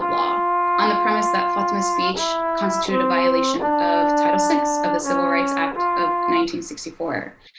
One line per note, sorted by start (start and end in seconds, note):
0.00 2.14 F4
2.16 2.87 E4
2.88 3.59 C4
3.61 5.03 D4
5.03 5.74 C#4
5.74 6.46 F4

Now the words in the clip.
of Law on the premise that Fatma's speech constituted a violation of Title VI of the Civil Rights Act of 1964.